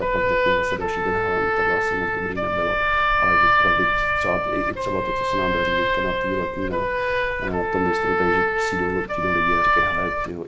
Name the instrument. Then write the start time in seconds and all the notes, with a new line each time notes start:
oboe
0.00 B4
0.79 A4
2.35 D5
4.75 C5
6.71 B4
7.52 A4
9.08 D5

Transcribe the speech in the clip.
a pak řeknou zase další den, hele, no, tohle asi moc dobrý nebylo, ale že pravdy třeba, i, i třeba to, co se nám daří teďka na té letní na, na tom bistru, takže přijdou, přijdou lidi a říkají, hele, tyjo,